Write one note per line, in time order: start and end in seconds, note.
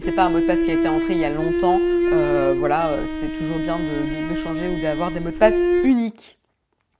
0.03 1.38 E4
1.38 2.77 F4
2.77 5.41 D#4
5.41 5.87 F4